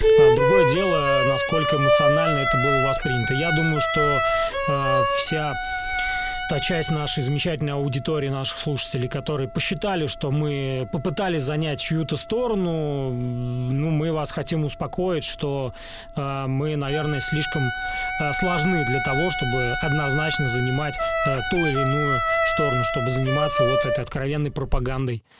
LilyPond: \new Staff \with { instrumentName = "violin" } { \time 4/4 \tempo 4 = 80 a'8 b'8 cis''4 d''4 e''4 | fis''4 e''4 cis''4 fis''4~ | fis''2 e''2~ | e''1~ |
e''1~ | e''2~ e''8 fis''4.~ | fis''1 | e''8 fis''16 g''16 e''2 d''4 | }